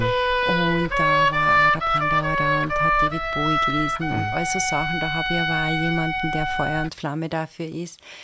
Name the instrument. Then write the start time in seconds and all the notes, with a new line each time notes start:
oboe
0.00 B4
0.90 C#5
1.32 D5
1.79 E5
2.00 D5
2.22 C#5
2.69 D5
3.10 E5
4.00 F#5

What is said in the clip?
Und da war der Brandauer da und hat David Bowie gelesen und all so Sachen. Da habe ich aber auch jemanden, der Feuer und Flamme dafür ist.